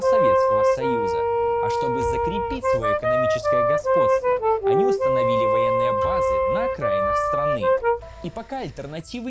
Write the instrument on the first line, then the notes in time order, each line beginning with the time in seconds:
saxophone
0.00 C5
0.78 A#4
2.61 C5
2.80 D5
3.01 D#5
3.41 D5
3.83 C5
4.21 B4
4.39 A4
4.59 G4
4.98 C5
6.79 D5
7.59 C5
7.81 A#4